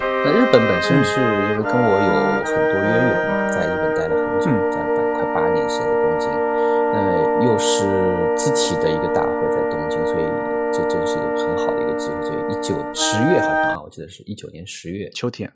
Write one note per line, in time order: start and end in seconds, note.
0.00 0.81 C4
0.00 0.81 G4
0.00 1.62 C5
0.00 1.60 D#5
0.82 2.04 G#3
0.82 1.61 G#4
1.61 2.42 D4
1.61 13.75 A#4
1.61 2.42 F5
2.05 2.41 G3
2.41 2.81 D#3
2.41 4.05 D#4
2.41 4.03 G5
2.82 3.23 F3
3.26 3.65 G3
3.65 4.06 D#3
4.03 12.98 A#3
4.03 12.96 D4
4.03 12.95 F5
12.96 13.75 D#4
12.96 13.75 G5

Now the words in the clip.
那日本本身是因为跟我有很多渊源嘛，在日本待了很久，在八快八年时间的东京。那又是字体的一个大会，在东京，所以这真是一个很好的一个机会。所以一九十月好像啊，我记得是一九年十月秋天。